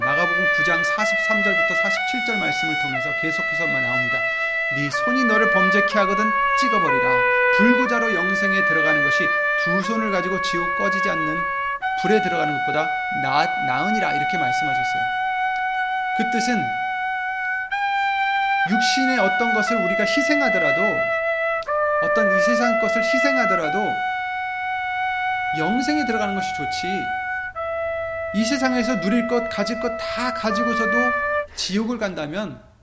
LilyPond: \new Staff \with { instrumentName = "trumpet" } { \time 4/4 \tempo 4 = 61 d''4 e''4 fis''4 e''4~ | e''4 d''4 cis''4 b'4 | d''2 cis''2 | fis''1~ |
fis''2 g''4 fis''4 | e''2 d''4 e''4 | fis''1 | e''2. d''4 | }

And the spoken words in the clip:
마가복음 9장 43절부터 47절 말씀을 통해서 계속해서만 나옵니다. 네 손이 너를 범죄케 하거든 찍어버리라. 불구자로 영생에 들어가는 것이 두 손을 가지고 지옥 꺼지지 않는 불에 들어가는 것보다 나, 나으니라 이렇게 말씀하셨어요. 그 뜻은 육신의 어떤 것을 우리가 희생하더라도 어떤 이 세상 것을 희생하더라도 영생에 들어가는 것이 좋지. 이 세상에서 누릴 것, 가질 것다 가지고서도 지옥을 간다면